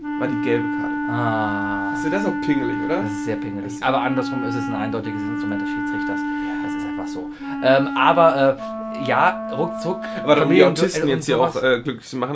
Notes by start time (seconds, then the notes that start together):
0.00 D4
3.82 C#4
5.00 D4
7.39 C#4
8.55 A3